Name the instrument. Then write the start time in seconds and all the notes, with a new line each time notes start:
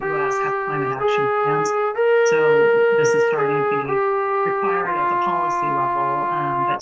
trombone
0.00 G4
1.00 G#4
1.95 A#4
3.37 G#4
3.88 G4
4.86 F4